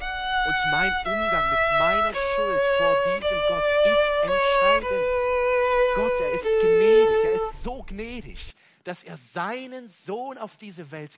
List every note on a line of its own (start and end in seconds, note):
0.00 1.05 F#5
1.05 2.12 E5
2.13 3.20 C#5
3.21 4.27 D5
4.27 4.81 C#5
4.81 6.42 B4
6.43 7.50 A4